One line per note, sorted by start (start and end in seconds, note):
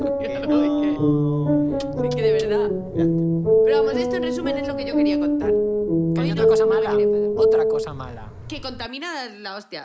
0.00 0.45 C#4
0.45 0.95 D4
0.99 1.45 D3
1.45 1.70 D4
1.71 1.95 C#4
1.96 2.20 B3
2.20 2.44 A3
2.44 2.67 G#3
2.67 2.92 F#3
2.94 3.44 E3
3.44 3.92 A3
3.92 4.41 B3
4.43 4.91 C#4
4.91 5.41 D4
5.41 5.87 G#3
5.87 6.36 E3
6.37 6.86 A3
6.86 7.35 G#3
7.36 7.85 A3